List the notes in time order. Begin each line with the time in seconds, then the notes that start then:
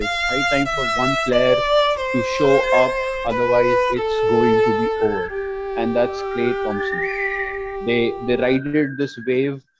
0.01 F5
0.65 E5
1.32 D5
1.97 C5
3.30 B4
3.96 A4
5.28 G4